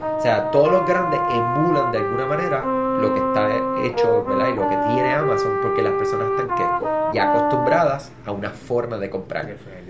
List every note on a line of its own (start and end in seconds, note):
0.00 0.64 D#4
0.64 1.94 F4
1.94 2.60 G4
2.62 3.92 C4
3.93 4.24 A#3
4.24 4.56 C4
4.59 5.19 D4
5.19 6.48 G4
6.48 6.81 F4
6.83 7.16 D#4
7.17 7.82 D4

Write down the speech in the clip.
o sea, todos los grandes emulan de alguna manera lo que está hecho, ¿verdad? Y lo que tiene Amazon, porque las personas están que ya acostumbradas a una forma de comprar.